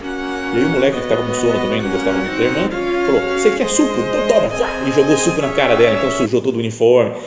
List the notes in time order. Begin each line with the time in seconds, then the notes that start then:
0.00 A#3 C#4 F#4 F#5
0.91 B3 D#5
1.79 A#3 C#4 F#5
2.25 C4 D#4
2.71 C#4 F4 C#5 F5
3.13 F#4
3.58 G#3 G#4 C5 D#5
4.48 C4 D#5 G#5
5.38 C#4 C#5 E5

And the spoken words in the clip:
E aí o moleque que estava com sono também, não gostava muito da irmã, falou: Você quer suco? Então toma! E jogou suco na cara dela, então sujou todo o uniforme.